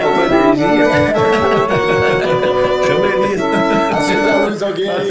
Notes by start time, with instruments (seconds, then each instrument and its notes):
0.00 bassoon C#4, horn F#4, saxophone A4, violin E5
0.27 horn E4, saxophone G4
0.55 horn D4, bassoon D4, saxophone A4, violin F#5
0.82 saxophone B4
1.12 bassoon A3, horn A4, saxophone C#5, violin E5
1.40 horn G4
1.67 bassoon A#3, horn F#4, violin F#5
2.22 bassoon B3, saxophone B4, violin D5
3.34 bassoon C#4, horn E4, saxophone A4, violin E5
3.93 bassoon D4, horn D4, violin F#5
4.21 horn C#4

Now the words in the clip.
faltou pô. energia? Chama Elias. Acende a luz alguém aí.